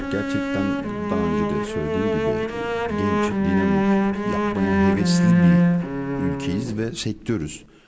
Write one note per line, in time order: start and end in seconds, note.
0.00 0.83 C#4
0.83 1.67 G#3
1.67 2.49 A3
2.49 2.89 A#3
2.89 3.30 G#3
3.30 4.14 G3
4.14 4.55 G#3
4.55 4.97 G3
4.98 5.81 F3
5.82 6.66 C#3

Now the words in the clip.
Gerçekten daha önce de söylediğim gibi e, genç, dinamik, yapmaya hevesli bir ülkeyiz ve sektörüz.